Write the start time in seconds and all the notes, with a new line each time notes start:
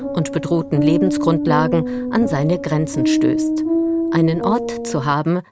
0.00 C#4
0.74 D4
1.46 B3
2.21 C#4
2.93 D#4
3.65 E4
4.38 A#3